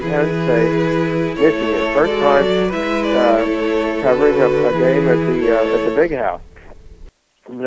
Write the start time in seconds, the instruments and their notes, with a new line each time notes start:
0.00 cello E3, viola E4, violin G#4 B4
1.35 cello A3, violin A4 C#5
2.03 cello G#3, viola F#4, violin D5
2.39 cello F#3
2.67 viola E4, violin B4 E5
2.73 cello G#3
3.03 violin D5
3.35 cello A3, violin A4 C#5
4.04 cello D3, viola F#4, violin B4
4.71 cello E3, viola E4, violin G#4
5.39 cello A3, violin A4 C#5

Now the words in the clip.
Penn State, Michigan, first time uh, covering a, a game at the uh, at the Big House, and